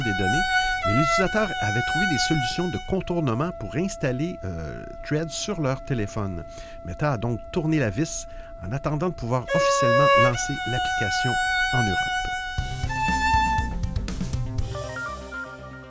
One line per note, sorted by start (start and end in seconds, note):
0.00 0.82 F#5
0.82 1.24 E5
1.25 2.94 F#5
2.94 9.48 E5
9.48 10.32 C#5
10.33 12.87 F#5
12.88 13.73 A5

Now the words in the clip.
des données, mais les utilisateurs avaient trouvé des solutions de contournement pour installer euh, Threads sur leur téléphone. Meta a donc tourné la vis en attendant de pouvoir officiellement lancer l'application en Europe.